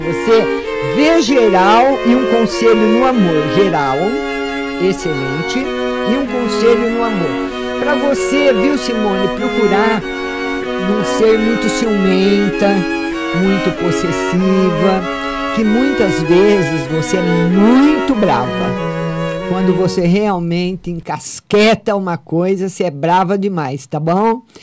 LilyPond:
<<
  \new Staff \with { instrumentName = "violin" } { \time 4/4 \tempo 4 = 96 ais'4 c''4 cis''4 dis''4 | cis''4 dis''4 f''2 | fis''4 dis''4 e''2 | dis''4 cis''4 dis''4 f''4 |
fis''4 dis''4 fis''4 e''8 fis''8 | gis''4 fis''4 e''4 dis''4 | e''4 fis''4 gis''4 fis''4 | e''4 dis''4 cis''2 | }
  \new Staff \with { instrumentName = "violin" } { \time 4/4 f'8 g'8 a'4 ais'4 c''4 | ais'4 gis'2. | fis'2 gis'4 fis'4~ | fis'2. gis'4 |
fis'2 gis'2~ | gis'4 cis''8 dis''8 gis'8 ais'8 c''4 | cis''4 b'2~ b'8 a'8 | gis'8 ais'8 b'2 ais'4 | }
  \new Staff \with { instrumentName = "viola" } { \time 4/4 cis'4 dis'4 f'4 fis'4 | f'4 dis'4 cis'2~ | cis'4 b2 cis'4 | b4 fis4 b2 |
cis'4 b8 cis'8 dis'4 cis'8 dis'8 | e'4. dis'8 e'8 fis'8 gis'4~ | gis'4 fis'4 e'4 dis'4 | e'8 fis'8 gis'2 fis'4 | }
  \new Staff \with { instrumentName = "cello" } { \time 4/4 ais2. a4 | ais4 c'4 cis'2 | ais4 b4 gis4 ais4 | b4 ais4 b4 gis4 |
ais4 b4 c'4 cis'4~ | cis'4 ais8 c'8 cis'4 gis4 | cis'4 dis'4 e'4 b4 | cis'4 gis8 fis8 e4 fis4 | }
>>